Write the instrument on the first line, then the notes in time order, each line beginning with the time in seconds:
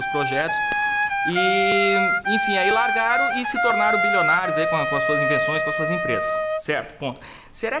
trumpet
0.00 G5
0.46 G#5
1.09 G5
1.34 F5
2.24 G5
3.09 F5
3.30 G5
3.43 G#5
3.55 F5
4.43 D#5